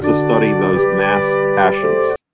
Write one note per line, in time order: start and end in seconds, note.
0.00 0.72 D3
0.00 0.73 D4
0.00 0.71 F#4
0.00 2.16 D5
0.71 1.81 G3
0.71 2.16 G4
0.71 1.80 B4
1.80 2.16 A3
1.80 2.16 C5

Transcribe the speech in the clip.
to study those mass passions,